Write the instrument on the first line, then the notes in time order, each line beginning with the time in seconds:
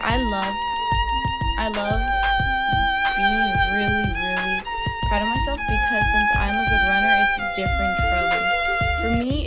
violin
0.00 A#5
1.84 G5
4.14 G#5
4.64 A#5
5.57 G#5
6.47 G5
7.38 F5